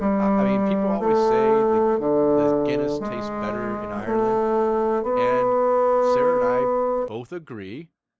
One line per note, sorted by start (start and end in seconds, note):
0.00 0.99 G3
0.99 1.99 A3
1.99 3.00 D3
3.00 4.01 G#3
4.05 5.02 A3
5.02 7.06 B3